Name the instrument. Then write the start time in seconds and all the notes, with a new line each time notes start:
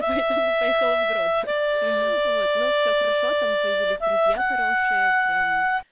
clarinet
0.00 E5
1.46 D5
4.00 E5
4.36 F#5